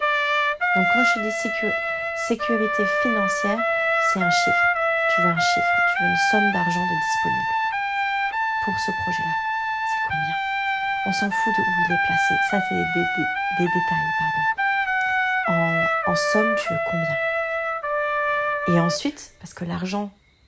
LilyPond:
\new Staff \with { instrumentName = "trumpet" } { \time 4/4 \tempo 4 = 101 d''4 f''4 e''2 | d''2 e''4 f''4 | e''4 f''4 g''4 a''4~ | a''4 g''4 a''2~ |
a''4 g''2 a''4 | g''4 fis''4. g''8 a''4~ | a''8 g''8 fis''4 e''4 d''4 | e''2 d''2 | }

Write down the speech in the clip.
Donc quand je dis sécurité financière, c'est un chiffre. Tu veux un chiffre, tu veux une somme d'argent de disponible pour ce projet-là. C'est combien? On s'en fout de où il est placé. Ça, c'est des, détails, pardon. En, en somme, tu veux combien? Et ensuite, parce que l'argent,